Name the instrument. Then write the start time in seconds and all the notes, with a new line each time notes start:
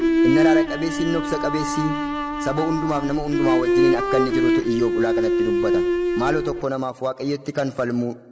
viola
0.00 E4
0.66 D4
3.32 E4
3.63 F4
3.96 G4
4.29 E4
4.62 F4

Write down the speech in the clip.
inni araara qabeessi inni obsa qabeessi saba hundumaaf nama hundumaa wajjiniin akka inni jirutu iyyoob ulaa kanatti dubbata maaloo tokko namaaf waaqayyotti kan falmu